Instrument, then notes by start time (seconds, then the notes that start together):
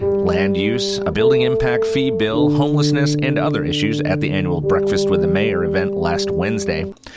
tuba
0.00 G3
1.16 A3
2.32 D3
4.62 G3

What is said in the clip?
land use, a building impact fee bill, homelessness, and other issues at the annual Breakfast with the Mayor event last Wednesday.